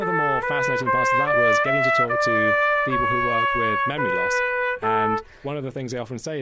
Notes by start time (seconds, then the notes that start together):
0.00 A4
0.41 B4
0.85 C5
1.26 D5
1.65 E5
2.08 D5
2.90 C#5
3.97 B4
4.82 A4